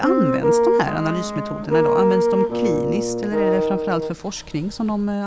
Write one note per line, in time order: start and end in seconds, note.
0.00 0.41 C4
0.41 0.82 A#3
0.85 1.67 G#3
1.69 2.48 A#3
2.48 3.30 A#2
3.30 4.12 D#3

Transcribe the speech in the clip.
används de här analysmetoderna idag? Används de kliniskt eller är det framförallt för forskning som de eh,